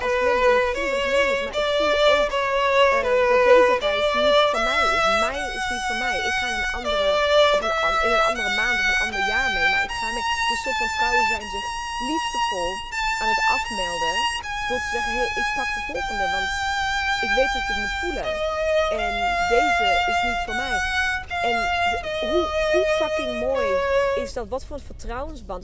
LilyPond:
\new Staff \with { instrumentName = "violin" } { \time 4/4 \tempo 4 = 79 b'4 cis''4 d''4 cis''4 | b'4 d''4 e''4 fis''4~ | fis''4 d''4 e''4 fis''4 | g''4 ais''4 a''4 ais''4~ |
ais''4 a''4 ais''4 gis''4~ | gis''4 g''2. | dis''4 f''2 fis''4 | f''4 dis''2 cis''4 | }